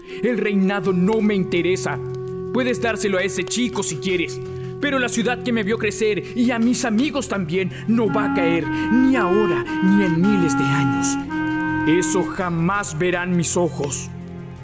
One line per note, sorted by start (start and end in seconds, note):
0.00 8.04 F#4
8.04 8.58 C#4
8.60 9.12 D#4
9.12 9.64 F4
9.64 10.18 D#4
10.19 11.26 C#4
11.26 12.34 D#4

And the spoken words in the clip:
El reinado no me interesa. Puedes dárselo a ese chico si quieres. Pero la ciudad que me vio crecer y a mis amigos también no va a caer ni ahora ni en miles de años. Eso jamás verán mis ojos.